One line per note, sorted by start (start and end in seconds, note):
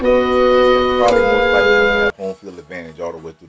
0.00 1.05 B3
0.00 1.06 F#4
0.00 2.10 B4
0.00 1.09 D#5
1.08 1.61 A#3
1.08 2.10 G#4
1.08 2.10 F5
1.61 2.10 G#3